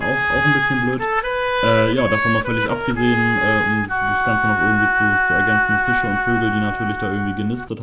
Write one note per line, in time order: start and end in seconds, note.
0.00 0.96 G#4
0.99 1.22 A4
1.22 1.96 B4
1.96 2.44 C#5
2.44 2.68 B4
2.68 2.93 A#4
2.95 3.88 G#4
3.88 7.66 F#4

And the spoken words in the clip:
auch, auch ein bisschen blöd. Äh, ja, davon mal völlig abgesehen, äh, um das Ganze noch irgendwie zu, zu ergänzen, Fische und Vögel, die natürlich da irgendwie genistet